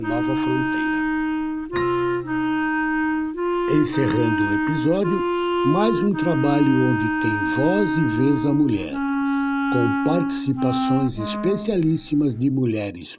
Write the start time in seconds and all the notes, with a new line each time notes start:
0.00 D#4
1.69 F4
2.23 D#4
3.34 F4
3.89 D#4
5.01 F4
6.10 D#4
8.89 C#4
10.53 C4
11.14 G#3